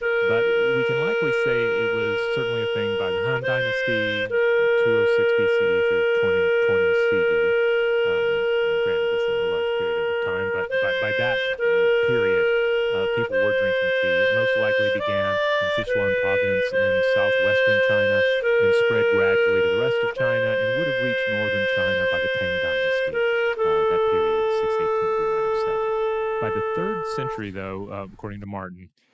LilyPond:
\new Staff \with { instrumentName = "clarinet" } { \time 4/4 \tempo 4 = 70 ais'1 | c''4 ais'2.~ | ais'1~ | ais'8 c''4 ais'2 c''8~ |
c''4. d''4 b'4 c''8~ | c''4. ais'2 c''8~ | c''2. ais'8 a'8~ | a'1 | }